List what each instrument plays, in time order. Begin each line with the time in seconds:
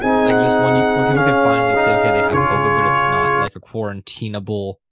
0.00 tuba C4, trombone D#4, horn G#4, trumpet G#5
0.30 trumpet F#5
1.14 tuba C#4, trombone C#4, trumpet F5
1.75 trombone D#4
2.31 tuba C#3, trombone F4, trumpet C#5